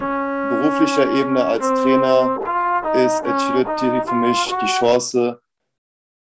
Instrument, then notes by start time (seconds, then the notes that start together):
trombone
0.00 C#4
1.59 C4
2.46 F4
2.83 D#4
3.23 C#4
3.66 D#4
4.07 F4
4.48 F#4